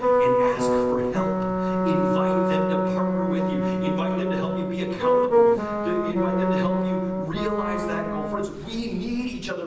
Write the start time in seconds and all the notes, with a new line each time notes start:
0.00 B3
0.55 B2
1.14 F#3
4.99 B3
5.29 A#3
5.56 G#3
6.14 F#3
7.34 G#3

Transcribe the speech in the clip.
and ask for help. Invite them to partner with you. Invite them to help you be accountable. To invite them to help you realize that goal. Friends, we need each other.